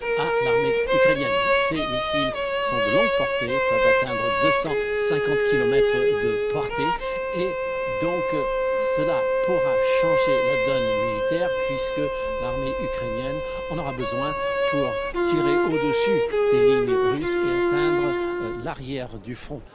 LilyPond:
\new Staff \with { instrumentName = "violin" } { \time 4/4 \tempo 4 = 103 ais'4. c''8 cis''4 dis''4 | cis''2 c''4 cis''4 | gis'2.~ gis'8 ais'8 | c''1~ |
c''1~ | c''1 | cis''2 f'4 ais'4 | gis'4 fis'8 f'2~ f'8 | }